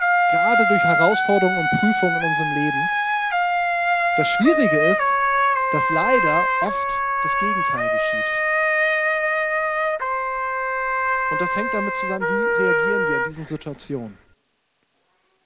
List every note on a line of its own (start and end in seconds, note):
0.00 1.11 F5
1.11 2.21 F#5
2.21 3.31 G#5
3.31 4.42 F5
4.43 4.99 D#5
4.99 5.54 C#5
5.54 6.65 C5
6.66 7.76 C#5
7.76 9.98 D#5
9.99 12.20 C5
12.20 13.31 A#4